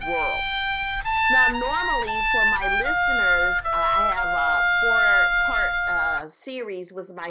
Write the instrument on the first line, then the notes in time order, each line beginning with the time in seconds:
oboe
0.00 G5
1.04 A5
1.53 A#5
2.06 A5
2.61 G5
2.84 F5
3.64 E5
4.15 F5